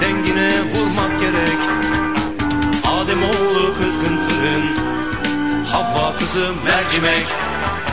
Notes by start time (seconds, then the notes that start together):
0.00 D#4
0.69 D4
0.94 D#4
2.36 D4
2.81 D#4
3.06 F4
3.28 G4
3.74 D#4
5.19 D4
5.66 A#3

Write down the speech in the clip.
dengine vurmak gerek. Ademoğlu kızgın fırın Havva kızım mercimek.